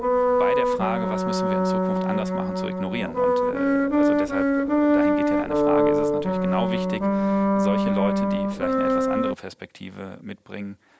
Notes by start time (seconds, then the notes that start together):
0.00 B3
0.78 F#3
3.13 B3
3.52 C#4
3.90 D4
4.27 C#4
4.67 D4
5.47 D3
6.23 F#3
6.99 G3
8.59 C4